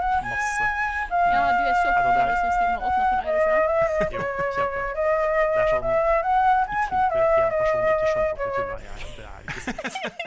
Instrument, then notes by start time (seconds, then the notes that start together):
flute
0.00 F#5
0.22 G#5
1.09 F5
2.79 F#5
3.24 D#5
3.67 E5
3.87 D#5
4.12 C#5
4.94 D#5
5.81 E5
6.22 F#5
6.67 G#5
6.89 F#5
7.09 E5
7.49 D#5
8.37 C#5